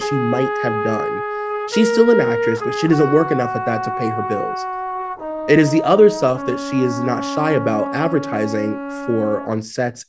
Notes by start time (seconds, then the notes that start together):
0.00 G#4
1.71 A#4
2.60 G#4
2.91 F#4
5.18 D#4
6.33 C#4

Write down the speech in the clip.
she might have done. She's still an actress, but she doesn't work enough at that to pay her bills. It is the other stuff that she is not shy about advertising for on sets